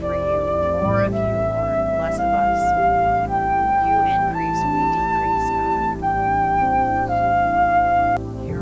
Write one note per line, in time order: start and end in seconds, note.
0.00 1.09 D5
1.11 2.18 E5
2.18 3.27 F5
3.27 4.33 G5
4.33 5.97 A5
6.00 7.08 G5
7.08 8.17 F5